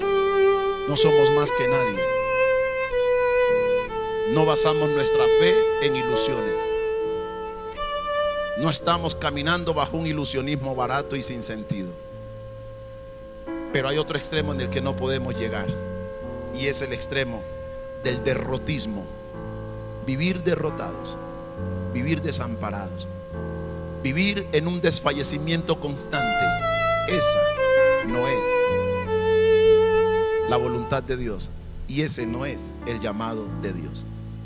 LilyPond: \new Staff \with { instrumentName = "violin" } { \time 4/4 \tempo 4 = 62 g'4 a'8 b'8 c''4 b'4 | a'1 | d''4 c''2.~ | c''1~ |
c''1~ | c''1~ | c''2. f''8 e''8 | d''8 c''8 b'4 a'2 | }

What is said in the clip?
No somos más que nadie. No basamos nuestra fe en ilusiones. No estamos caminando bajo un ilusionismo barato y sin sentido. Pero hay otro extremo en el que no podemos llegar. Y es el extremo del derrotismo. Vivir derrotados. Vivir desamparados. Vivir en un desfallecimiento constante. Esa no es la voluntad de Dios. Y ese no es el llamado de Dios.